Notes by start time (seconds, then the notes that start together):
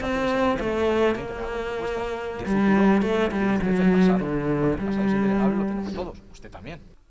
0.00 C4
0.59 A3
1.15 A#3
2.45 G3
3.02 A3
3.31 G3
3.62 F#3
4.20 D3
4.78 G3